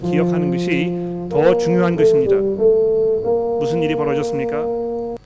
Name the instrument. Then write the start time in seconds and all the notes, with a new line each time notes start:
tuba
0.02 F3
1.30 A#3
1.96 A3
2.25 G3
2.57 A3
3.24 A#3